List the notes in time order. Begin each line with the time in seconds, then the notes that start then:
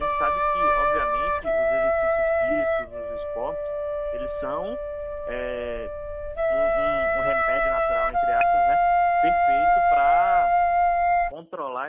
0.00 D5
1.43 E5
2.85 D5
6.36 E5
8.12 F5